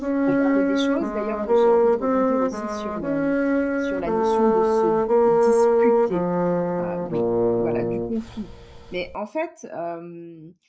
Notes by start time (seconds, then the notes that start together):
0.00 C#4
0.99 G#3
1.47 A#3
1.99 C4
2.51 G#3
3.00 C#4
4.05 A3
5.07 A#3
6.09 F3
7.09 A#2